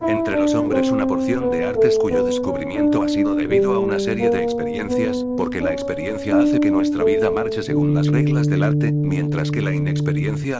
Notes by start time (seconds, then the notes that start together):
0.01 E4
0.32 D4
0.70 C4
1.40 B3
1.74 A3
2.10 B3
2.45 C#4
2.75 D4
3.49 G3
4.19 A#3
4.88 B3
5.60 C#4
6.28 D4
6.98 A3
7.67 D3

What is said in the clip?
entre los hombres una porción de artes cuyo descubrimiento ha sido debido a una serie de experiencias, porque la experiencia hace que nuestra vida marche según las reglas del arte, mientras que la inexperiencia